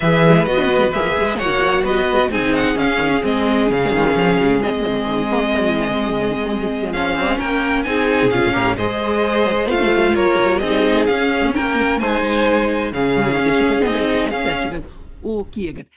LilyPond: <<
  \new Staff \with { instrumentName = "violin" } { \time 4/4 \tempo 4 = 130 e''4 dis''4 e''4 fis''4 | dis''4 gis''8 fis''8 f''4 dis''4 | f''2 dis''2~ | dis''2. f''4 |
g''4 gis''4 f''4 dis''4~ | dis''4 f''4 cis''4 dis''4 | f''4 g''4 gis''2 | f''2 dis''4 f''4 | }
  \new Staff \with { instrumentName = "violin" } { \time 4/4 b'2. cis''4 | b'4 gis'2.~ | gis'1~ | gis'1 |
ais'4 gis'4. ais'8 c''4~ | c''2 ais'4 gis'4~ | gis'4 ais'4 c''2 | gis'1 | }
  \new Staff \with { instrumentName = "viola" } { \time 4/4 gis'4 fis'4 gis'4 fis'4~ | fis'4 dis'4 cis'4 c'4 | cis'2 c'2~ | c'2. cis'4~ |
cis'4 dis'4 f'8 g'8 gis'4~ | gis'4 f'2 dis'4 | cis'2 dis'2 | cis'2 dis'4 cis'4 | }
  \new Staff \with { instrumentName = "cello" } { \time 4/4 e4 b4 ais8 gis8 ais4 | b4 c'4 cis'4 gis4 | cis8 dis8 f8 cis8 gis2~ | gis2. cis'8 c'8 |
ais4 c'4 cis'4 gis4~ | gis4 a4 ais4 c'4 | cis'4 ais4 gis2 | cis4 cis'4 c'4 cis'4 | }
>>